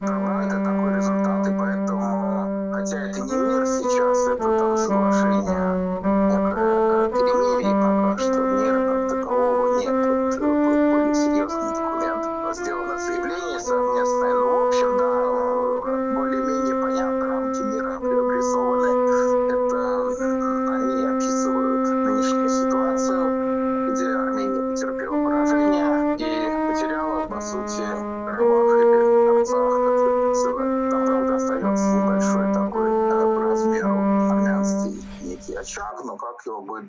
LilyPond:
\new Staff \with { instrumentName = "bassoon" } { \time 4/4 \tempo 4 = 55 g2. c'8 b8 | a8 g8 fis8 g8 a8 b8 g8 c'8~ | c'8 b8 c'8 d'4 e'4 f'8~ | f'8 b2 c'4.~ |
c'8 b2 c'4.~ | c'2. d'4 | dis'4 gis4 ais4 b4 | c'4 g4 a4 g4 | }